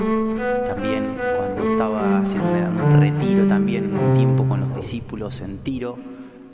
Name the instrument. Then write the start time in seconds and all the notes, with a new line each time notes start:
double bass
0.00 A3
0.37 B3
0.78 C4
1.17 B3
1.59 A3
1.98 G3
2.40 F3
2.80 D3
3.20 G3
3.96 C3